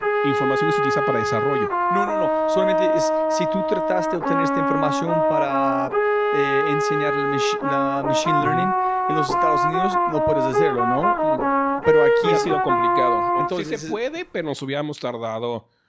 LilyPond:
\new Staff \with { instrumentName = "trombone" } { \time 4/4 \tempo 4 = 142 gis'1 | f'4 dis'2.~ | dis'2 cis'2 | dis'4 cis'4 gis'2~ |
gis'2 cis'4 dis'8 f'8 | fis'2 f'4 fis'8 f'8 | dis'4 gis'8 fis'8 f'8 dis'8 cis'4 | ais'4 gis'8 fis'8 f'2 | }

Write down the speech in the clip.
información que se utiliza para desarrollo. No, no, no. Solamente es si tú trataste de obtener esta información para eh, enseñar la, machi- la machine learning en los Estados Unidos, no puedes hacerlo, ¿no? Pero aquí Hubiera sí. sido complicado. Entonces, sí se puede, pero nos hubiéramos tardado